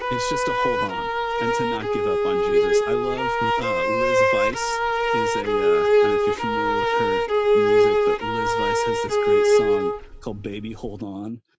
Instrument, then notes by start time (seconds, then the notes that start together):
violin
0.00 B4
0.88 A#4
1.81 G#4
3.17 A#4
3.61 C5
4.53 A#4
5.45 G#4
6.38 A#4
7.28 G#4
8.19 A#4
9.08 G#4